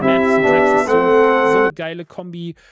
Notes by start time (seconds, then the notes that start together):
0.00 C4 E4 G4 E5
0.42 B3 D4
0.86 A3 C4 A4 F#5